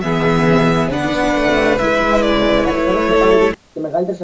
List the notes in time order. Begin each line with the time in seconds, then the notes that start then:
0.00 E3 B3 G#4 E5
0.90 B3 D4 B4 F#5
1.34 A3
1.78 G#3 E4 E5
2.21 D5
2.65 A3 C#5
3.08 A4